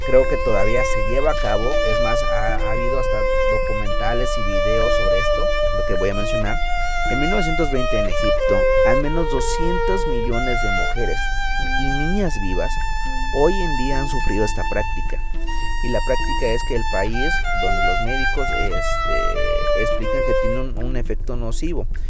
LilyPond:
\new Staff \with { instrumentName = "violin" } { \time 4/4 \tempo 4 = 93 c''2 d''2 | c''2 d''2~ | d''4. dis''8 f''2 | dis''8 d''8 c''4 ais'2 |
f''4 g''2 a''4~ | a''1 | ais''2 a''8 g''8 f''4 | g''8 f''8 e''4 d''4 c''4 | }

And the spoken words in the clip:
creo que todavía se lleva a cabo, es más, ha, habido hasta documentales y videos sobre esto, lo que voy a mencionar. En 1920 en Egipto, al menos 200 millones de mujeres y niñas vivas hoy en día han sufrido esta práctica. Y la práctica es que el país donde los médicos este, explican que tiene un, un efecto nocivo.